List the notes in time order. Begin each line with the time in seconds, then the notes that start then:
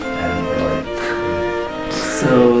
0.00 A3 C4 C5 F5
0.41 D#5
0.82 A#3 F4 A#4 D5
1.68 C4 D#4 D#5
2.11 A4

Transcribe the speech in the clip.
and for like, So